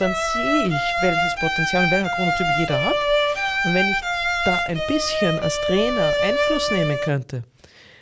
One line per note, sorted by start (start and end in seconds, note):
0.00 0.67 E5
0.70 1.36 F5
1.36 2.03 G5
2.04 2.68 F5
2.68 3.35 D5
3.35 4.01 G5
4.01 4.69 F5
4.75 5.41 D#5
5.41 7.08 D5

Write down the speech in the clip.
dann sehe ich, welches Potenzial, welcher Chronotyp jeder hat. Und wenn ich da ein bisschen als Trainer Einfluss nehmen könnte,